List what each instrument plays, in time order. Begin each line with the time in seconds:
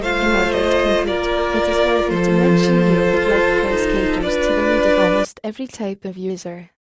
0.00 cello A3, viola F4, violin C5 F5
0.52 violin D#5
1.05 cello A#3, violin A#4 D5
2.09 cello F3, violin A4 C5
3.13 cello F4
3.70 cello D#4
4.22 cello D4, violin B4 D5